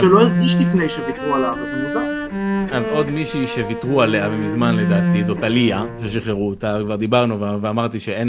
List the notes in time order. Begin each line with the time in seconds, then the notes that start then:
0.00 F3
0.77 A#3
1.16 C4
1.52 D4
2.30 G3
2.70 A3
3.09 A#3
3.85 D#3
4.59 F3
5.41 A#2